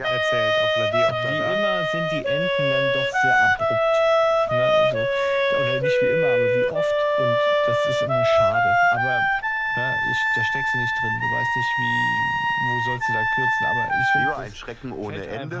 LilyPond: \new Staff \with { instrumentName = "clarinet" } { \time 4/4 \tempo 4 = 134 dis''2 e''8 dis''4.~ | dis''4 cis''2 fis''4 | e''2 dis''4 cis''4~ | cis''4 b'2 d''4~ |
d''2 e''4 f''4 | g''4 a''2.~ | a''4 ais''2.~ | ais''4 a''2 g''4 | }